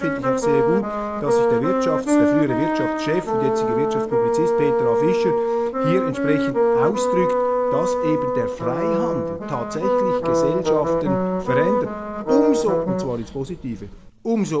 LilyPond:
\new Staff \with { instrumentName = "bassoon" } { \time 4/4 \tempo 4 = 147 cis'8 c'8 ais4 gis4 ais4 | c'4 d'4 dis'2 | a2 ais2~ | ais2 c'4 cis'4 |
ais4 b2.~ | b4 e2 gis4 | b4 e4 dis8 e8 fis4 | b4 gis4 dis4 e8 fis8 | }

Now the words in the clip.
finde ich auch sehr gut, dass sich der Wirtschafts-, der frühere Wirtschaftschef und jetzige Wirtschaftspublizist Peter A. Fischer hier entsprechend ausdrückt, dass eben der Freihandel tatsächlich Gesellschaften verändert. Umso, und zwar ins Positive, umso